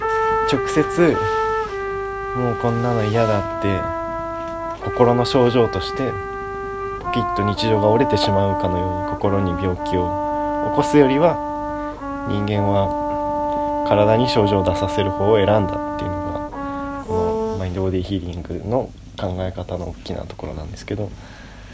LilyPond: \new Staff \with { instrumentName = "trombone" } { \time 4/4 \tempo 4 = 109 a'4 g'4 a'4 g'4~ | g'4.~ g'16 e'2~ e'16~ | e'8. g'2.~ g'16~ | g'8. f'4 d'2~ d'16~ |
d'8. cis'4 d'2~ d'16~ | d'4.~ d'16 cis'4 d'4~ d'16~ | d'1~ | d'2 cis'4 a4 | }